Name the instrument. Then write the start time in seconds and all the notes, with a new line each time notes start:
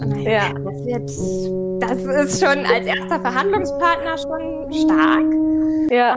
tuba
0.00 C#3
1.19 F#3
3.54 C#4
4.71 D#4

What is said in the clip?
Und dachte, ja. das wird, das ist schon als erster Verhandlungspartner schon stark. Ja.